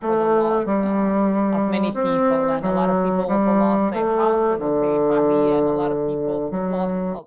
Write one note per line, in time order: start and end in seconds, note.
0.01 0.65 A3
0.65 1.94 G3
1.94 2.59 C4
2.62 3.27 F#3
3.27 3.92 G3
3.93 4.58 A3
4.58 6.50 D3
6.50 7.16 F#3